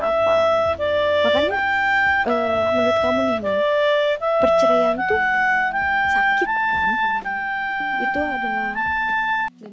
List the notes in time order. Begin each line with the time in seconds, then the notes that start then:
0.00 E5
0.78 D5
1.50 G5
2.27 E5
3.42 D5
4.20 E5
4.96 F#5
5.72 G5
6.45 A5
7.24 G5
8.74 A5